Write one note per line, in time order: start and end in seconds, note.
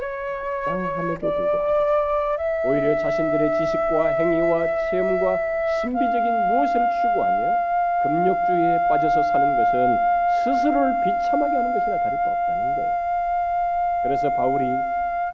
0.00 1.18 C#5
1.21 2.37 D5
2.37 5.90 E5
5.93 15.33 F5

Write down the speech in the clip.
마땅함에도 불구하고 오히려 자신들의 지식과 행위와 체험과 신비적인 무엇을 추구하며 금욕주의에 빠져서 사는 것은 스스로를 비참하게 하는 것이나 다를 바 없다는 거예요. 그래서 바울이